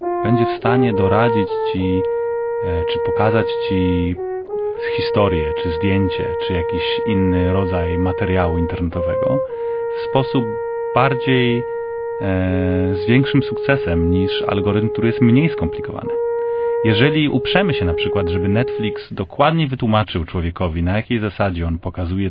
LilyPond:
\new Staff \with { instrumentName = "horn" } { \time 4/4 \tempo 4 = 101 f'4 g'8 ais'4 a'8 ais'4~ | ais'2. fis'8 gis'8 | ais'1~ | ais'2. c''4 |
ais'1~ | ais'4 gis'2.~ | gis'2. ais'4~ | ais'4 gis'2. | }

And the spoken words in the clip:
będzie w stanie doradzić Ci, e, czy pokazać Ci historię, czy zdjęcie, czy jakiś inny rodzaj materiału internetowego w sposób bardziej e, z większym sukcesem niż algorytm, który jest mniej skomplikowany. Jeżeli uprzemy się na przykład, żeby Netflix dokładnie wytłumaczył człowiekowi, na jakiej zasadzie on pokazuje